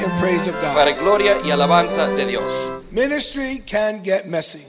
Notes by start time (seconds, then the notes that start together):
0.00 F3 F4 C5 A5
0.25 G3 B4
0.47 A3 E4 C5 F5
0.72 B3 D4 D5
0.95 C4 G4 E5
1.17 F5
1.41 F3 A4 D5
1.66 B3
1.75 A3
1.87 G3 B3 G4
2.34 C3 E4 C5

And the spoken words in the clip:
and praise of God. para gloria y alabanza de Dios. Ministry can get messy.